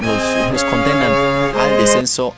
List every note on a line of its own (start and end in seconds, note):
0.00 0.54 C4
0.00 2.01 G#4
0.00 0.53 D#5
0.00 0.50 G#5
0.53 1.02 C#4
0.53 1.53 C#5
0.53 1.54 F5
1.02 1.52 C#3
1.52 2.01 G#3
1.52 2.01 C5
1.52 2.01 D#5